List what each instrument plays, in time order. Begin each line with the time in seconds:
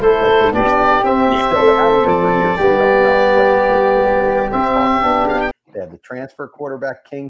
0.00 tuba A3, trombone E4, flute A4, oboe C5
0.51 tuba B3, trombone D4, flute G4, oboe D5
1.02 tuba C4, trombone C4, oboe E5
1.54 tuba A3, flute A4
2.05 tuba F3, oboe D5
2.57 tuba G3, trombone B3, flute G4
4.50 trombone C4, tuba C4, oboe E5
5.01 tuba B3, trombone D4
5.28 oboe F5
5.40 oboe G5